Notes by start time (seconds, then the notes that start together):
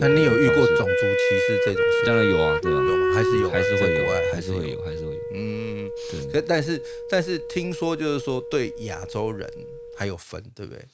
0.00 A#4
0.84 B4
1.74 A#4
2.62 F#4
3.50 B4
4.36 A#4